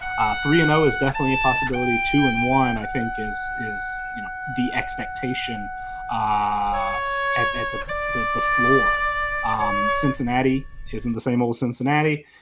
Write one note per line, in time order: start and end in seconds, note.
0.00 1.12 F#5
1.13 1.69 A5
1.72 2.80 G5
2.80 6.72 F#5
6.72 7.84 C#5
7.88 9.56 D5
9.59 10.15 C#5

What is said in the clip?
uh, three and zero oh is definitely a possibility. Two and one, I think, is is you know the expectation. Uh, at, at the, the, the floor. Um, Cincinnati isn't the same old Cincinnati.